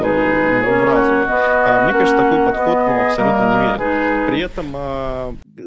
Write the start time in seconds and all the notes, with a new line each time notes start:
0.00 G#3 D#4 G#4 B4
0.61 A#3 C#4 C#5
0.94 F#4
1.26 B3 D#5
1.89 A#3 C#4 F#5
2.51 B3 D#5
2.86 G#4
3.15 G3 A#3 A#4
3.77 G#3 D#4 G#4 B4